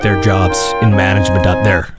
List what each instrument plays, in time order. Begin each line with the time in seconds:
0.00 tuba D#4, trombone G4, horn A#4, trumpet G5
0.47 tuba C#4, trombone F4
0.89 tuba C4, trombone D#4, horn C5, trumpet G#5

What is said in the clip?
their jobs in management up there